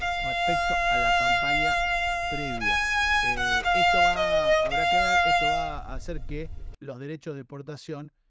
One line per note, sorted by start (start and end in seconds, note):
0.00 2.60 F5
2.60 3.36 G#5
3.36 3.62 F#5
3.64 4.15 F5
4.15 4.68 D#5
4.70 5.75 F5